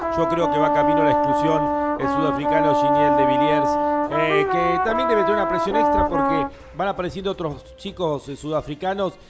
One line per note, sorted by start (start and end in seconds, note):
0.00 0.40 E4
0.40 2.00 D4
2.02 2.41 C#4
2.41 4.10 D4
4.10 4.29 E4
4.29 4.48 G4
4.48 4.88 F#4
4.90 5.70 E4
5.72 6.10 D4
6.10 6.50 C#4